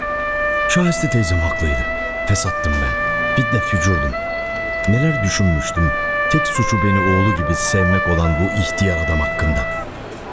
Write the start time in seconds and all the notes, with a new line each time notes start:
0.00 D5
0.84 E5
2.45 D5
4.12 E5
5.75 D5
6.55 C5
7.37 D5
8.23 E5